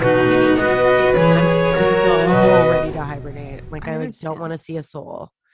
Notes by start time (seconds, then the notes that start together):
0.00 B2 D#4 F#4 B4
0.55 B3 F#4 D#5
0.63 B4
1.14 E3 G#4 C#5
1.74 F#3 F#4 A#4
2.28 B2 B4 D#5